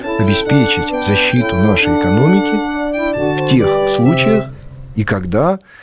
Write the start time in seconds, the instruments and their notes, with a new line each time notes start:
0.00 tuba C#4, saxophone E4, horn A4, violin A5
0.25 violin G5
0.44 saxophone D4, tuba D4, violin F#5
0.88 tuba B3, horn B4, violin G5
1.33 tuba C#4, saxophone E4, horn A4
1.80 saxophone D4, tuba D4, violin F#5
2.72 horn D5
2.93 saxophone E4, violin G5
3.13 tuba D3, saxophone F#4, violin A5
3.36 horn C5
3.58 tuba G3, saxophone G4, horn B4, violin D5
4.03 tuba C3, horn C5, violin E5